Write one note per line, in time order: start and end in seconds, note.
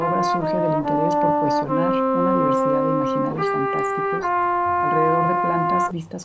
0.00 0.40 F4
0.40 0.82 D#4
0.82 1.66 D4
1.66 3.35 C4
3.37 4.22 G4
4.22 5.91 F4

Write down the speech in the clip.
obra surge del interés por cohesionar una diversidad de imaginarios fantásticos alrededor de plantas vistas